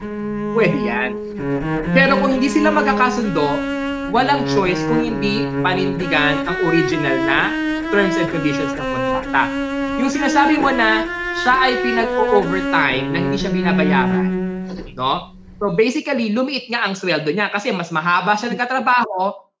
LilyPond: \new Staff \with { instrumentName = "cello" } { \time 4/4 \tempo 4 = 130 gis2. cis8 dis8 | f8 g8 gis2 cis'4~ | cis'4 cis4 dis4 cis4~ | cis4 cis'4 fis'4 e'4 |
dis'4 e'4 cis'4 c'4 | cis'2 dis'4 e'4 | f'4 fis'4 b4 cis'4 | cis4 fis2. | }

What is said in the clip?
pwede yan. Pero kung hindi sila magkakasundo, walang choice kung hindi panindigan ang original na terms and conditions ng kontrata. Yung sinasabi mo na siya ay pinag-overtime na hindi siya binabayaran, no? So basically, lumiit nga ang sweldo niya kasi mas mahaba siya nagkatrabaho,